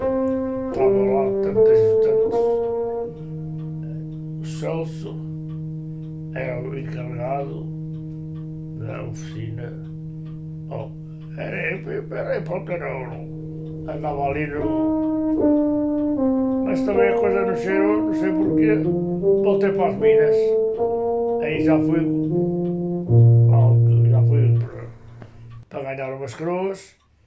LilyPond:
\new Staff \with { instrumentName = "tuba" } { \time 4/4 \tempo 4 = 78 c'4 g4 a4 ais4 | dis1~ | dis1~ | dis1~ |
dis2. dis'4 | d'4 c'4 ais4 dis'4 | dis8 f8 g4 a4 ais4 | dis4 f4 ais,2 | }